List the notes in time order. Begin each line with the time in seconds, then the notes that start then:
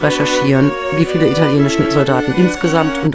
0.00 B3 D4 F#4 B4
0.50 A#3 F#4 C#5
1.03 B3 D5
1.30 B4
1.55 C#4 E4 A4 E5
2.06 D4 F#5
2.30 B4
2.55 A#3 C#5
2.61 C#4